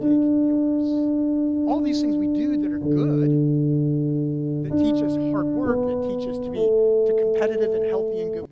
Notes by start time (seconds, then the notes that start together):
0.00 D4
2.82 D3
4.70 D4
5.65 B3
6.55 A3